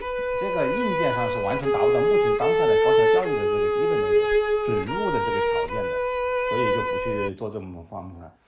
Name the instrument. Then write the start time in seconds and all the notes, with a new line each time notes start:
violin
0.00 B4
1.63 G#4
2.41 A4
3.24 G#4
4.86 A#4
5.68 B4